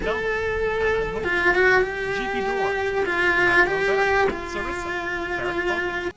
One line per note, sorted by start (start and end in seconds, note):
0.02 1.24 A4
1.24 1.54 F4
1.54 1.82 F#4
1.82 3.04 G4
3.05 3.66 F4
3.66 4.27 G4
4.30 6.11 F4